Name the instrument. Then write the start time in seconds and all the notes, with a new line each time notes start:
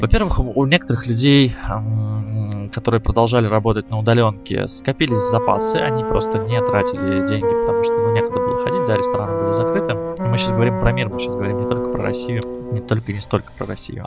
bassoon
0.00 C4
5.07 B3
5.52 A3
6.48 B3
6.93 C#4
7.40 A#3
8.29 B3
9.23 E3
10.17 F#3
11.08 B2